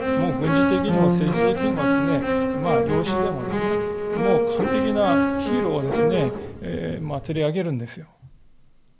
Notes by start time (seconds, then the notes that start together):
0.00 C4
0.46 C#4
0.88 F3
1.33 A#3
1.55 C4
1.77 C#4
2.22 C4
2.65 A#3
2.87 G#3
3.06 F#3
3.51 G#3
4.16 A#3
4.63 C4
5.03 C#4
5.45 G#3
5.94 A#3
6.13 G#3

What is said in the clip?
もう軍事的にも政治的にもですね、まあ、養子でもですね、もう完璧なヒーローをですね、えー、まあ、釣り上げるんですよ。